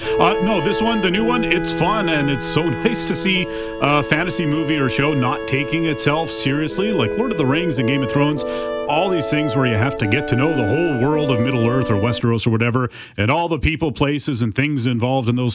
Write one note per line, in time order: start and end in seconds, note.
0.00 1.13 A3
0.00 9.97 E4
0.00 1.09 A4
0.00 1.10 C#5
1.09 3.31 G#4
1.09 3.32 B4
1.15 3.36 E3
3.33 6.67 A3
3.33 6.66 A4
3.33 6.68 C#5
6.66 7.76 G#3
6.66 7.75 B4
6.66 7.76 B4
7.75 8.31 A3
7.75 11.09 A4
7.75 8.32 C#5
8.34 8.88 B3
8.34 8.87 D5
8.87 9.99 C#4
8.87 9.99 E5
9.99 12.20 D4
9.99 11.11 D4
9.99 11.10 F#5
11.10 12.20 B3
11.10 12.20 B4
11.10 12.20 D5